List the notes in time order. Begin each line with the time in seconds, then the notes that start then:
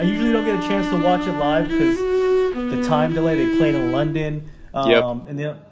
0.00 D4
1.69 E4
1.95 F#4
2.53 B3
3.09 E4